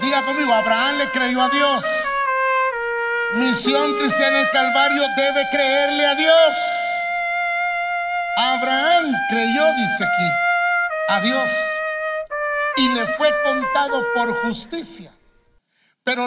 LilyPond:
\new Staff \with { instrumentName = "trumpet" } { \time 4/4 \tempo 4 = 132 c''2. cis''4 | dis''8 cis''8 c''4 ais'2 | gis'4 dis''4 f''4 g''4~ | g''2 f''2~ |
f''1 | g''2 f''2 | dis''2. d''4 | c''8 d''16 dis''16 d''4 c''8 ais'4. | }